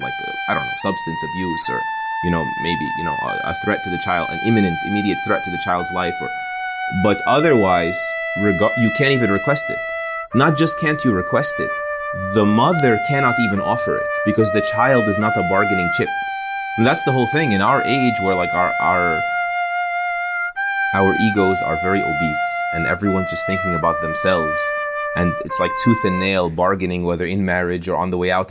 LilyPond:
\new Staff \with { instrumentName = "trumpet" } { \time 4/4 \tempo 4 = 73 g''4 ais''4 a''2 | g''2. fis''4~ | fis''4 e''2.~ | e''8 d''2. f''8~ |
f''8 d''4 dis''4 f''4 g''8~ | g''4. f''2~ f''8~ | f''4 g''4 f''2 | e''4 d''2 c''4 | }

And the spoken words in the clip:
Like, uh, I don't know, substance abuse or, you know, maybe, you know, a, a, threat to the child, an imminent, immediate threat to the child's life or, but otherwise, reg- you can't even request it. Not just can't you request it, the mother cannot even offer it because the child is not a bargaining chip. And that's the whole thing. In our age where like our, our, our egos are very obese and everyone's just thinking about themselves and it's like tooth and nail bargaining whether in marriage or on the way out